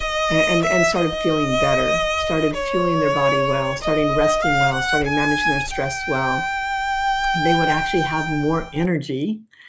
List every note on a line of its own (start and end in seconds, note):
0.00 0.61 D#5
0.63 0.94 E5
0.95 2.53 D#5
2.53 3.80 C#5
3.81 4.42 D#5
4.42 4.72 F5
4.72 5.03 F#5
5.05 5.68 G#5
5.70 8.85 G5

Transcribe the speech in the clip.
and and started feeling better started fueling their body well starting resting well starting managing their stress well they would actually have more energy